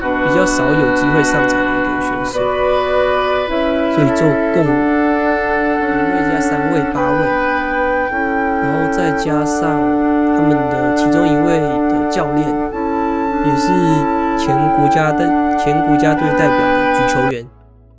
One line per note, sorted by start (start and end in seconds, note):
0.00 2.31 B2
0.00 2.33 D4
0.00 2.31 F#4
0.00 2.33 B4
2.32 3.47 B3
2.32 3.46 F#4
2.32 4.05 B4
2.32 3.49 D5
3.46 4.63 C#4
3.46 4.62 E4
3.46 4.64 E5
4.07 6.95 A4
4.63 5.78 D4
4.63 8.09 D4
4.63 6.95 F#5
5.80 6.94 C#4
6.94 8.09 B3
6.94 8.11 B4
6.94 9.26 G5
8.09 9.24 C#4
8.09 9.24 E4
8.09 16.16 A4
9.24 12.70 D4
9.24 12.71 F#5
12.71 15.02 C#4
12.71 13.28 E4
12.71 14.44 A5
13.28 13.85 D4
13.85 15.01 E4
14.45 15.02 G5
15.02 17.31 D4
15.02 16.19 D4
15.02 16.16 F#5
16.16 17.31 B3
16.16 17.31 B4
16.16 17.31 G5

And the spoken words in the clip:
比较少有机会上场的一个选手，所以就共五位加三位八位，然后再加上他们的其中一位的教练，也是前国家的前国家队代表的举球员，